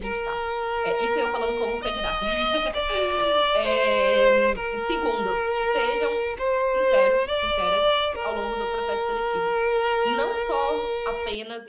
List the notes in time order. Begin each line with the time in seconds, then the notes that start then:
0.02 A#4
1.82 D#5
2.74 D5
3.64 C5
4.55 A#4
6.38 C5
7.27 D5
8.14 A#4